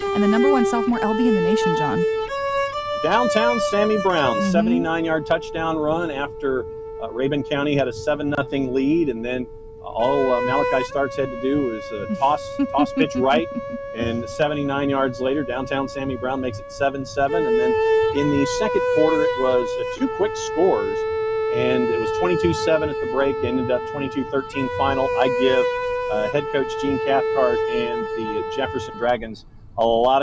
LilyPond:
\new Staff \with { instrumentName = "violin" } { \time 4/4 \tempo 4 = 66 g'4 a'4. cis''8 d''4~ | d''8 cis''8 a'2.~ | a'2. b'4 | cis''1~ |
cis''2. a'4 | b'2 a'2~ | a'2. b'4~ | b'4 a'2. | }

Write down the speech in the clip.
and the number one sophomore LB in the nation, Jon. Downtown Sammy Brown, Mhm. 79 yard touchdown run after uh, Rabun County had a 7 nothing lead. And then all uh, Malaki Starks had to do was uh, toss, toss pitch right. And 79 yards later, downtown Sammy Brown makes it 7 7. And then in the second quarter, it was uh, two quick scores. And it was 22 7 at the break, ended up 22 13 final. I give uh, head coach Gene Cathcart and the Jefferson Dragons a lot